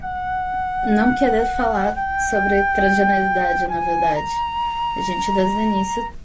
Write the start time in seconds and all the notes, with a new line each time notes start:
0.00 F#5
1.95 G5
3.68 G#5
4.14 A#5